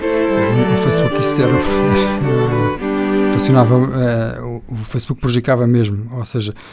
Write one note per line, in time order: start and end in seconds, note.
0.00 0.28 A3
0.00 0.56 E4
0.00 1.09 A4
0.00 0.55 C5
0.28 0.56 G3
0.55 0.83 F#3
0.55 1.11 A3
0.55 1.38 D5
0.83 1.09 E3
1.09 1.65 D3
1.09 2.77 D4
1.09 1.37 G4
1.38 1.65 F#4
1.38 1.64 C5
1.64 2.22 G3
1.64 2.21 G4
1.64 2.20 B4
2.21 2.77 D3
2.21 2.77 F#4
2.21 2.51 A4
2.51 2.79 B4
2.77 3.92 G3
2.77 3.88 B3
2.77 3.91 D4
2.77 3.90 G4